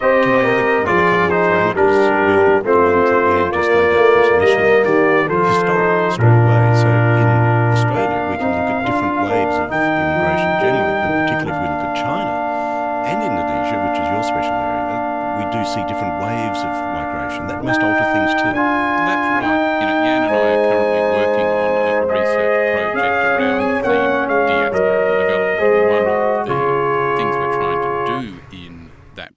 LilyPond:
<<
  \new Staff \with { instrumentName = "trumpet" } { \time 4/4 \tempo 4 = 68 dis''4 d''8 c''8 ais'4 c''4 | d''4 dis''8 d''8 c''4 ais'4~ | ais'4 f''2 g''4~ | g''4 f''2.~ |
f''1 | g''4 gis''4 g''4 gis''4~ | gis''4 dis''4 f''8 fis''16 gis''16 fis''8 f''8 | dis''2 cis''2 | }
  \new Staff \with { instrumentName = "horn" } { \time 4/4 c''8 ais'8 gis'4 g'4 f'4~ | f'4 ais'8 g'8 a'4 f'4~ | f'4 ais'2.~ | ais'1~ |
ais'1~ | ais'2. c''4~ | c''2 cis''2~ | cis''4 c''4 gis'2 | }
  \new Staff \with { instrumentName = "trombone" } { \time 4/4 g'4 f'8 dis'8 d'4 c'4 | ais2 f'8 dis'8 d'4~ | d'4. dis'8 f'8 d'8 dis'4~ | dis'4 d'2.~ |
d'1 | dis'4 f'4 dis'2~ | dis'4 gis'2 cis'4 | ais'4 gis'8 fis'8 f'2 | }
  \new Staff \with { instrumentName = "tuba" } { \time 4/4 c'4 f4 g4 a4 | ais8 a8 g8 dis8 f4 ais,4~ | ais,4 ais8 c'8 d'8 ais8 dis8 f8 | g8 dis8 ais2.~ |
ais1 | dis'4 d'4 dis'4 gis4~ | gis2 cis'8 c'8 ais8 gis8 | fis4 gis4 cis2 | }
>>